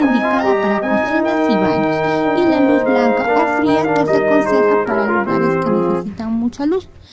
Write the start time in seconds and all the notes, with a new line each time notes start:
0.00 C4 D#4 D#5 G#5
0.23 F4
0.39 G3 G4 A#5
0.81 C4 D#4 G#5
1.04 D4
1.22 D#4 A#4 G5
1.64 D#3
2.04 D#4
2.24 D4
2.46 C4 C5
2.65 A#3
2.84 G#3 F5
3.23 A#3 D4 A#4
3.65 D#3 D#4 G5
3.83 D4 F5
4.06 G3 D#4 D#5
4.45 G#3 G#4 C5
4.85 C#4 E4 G4 A#4
5.06 F4
5.24 E3 C4 G4 C5
5.65 F3 F4 G#4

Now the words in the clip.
indicada para cocinas y baños y la luz blanca o fría que se aconseja para lugares que necesitan mucha luz,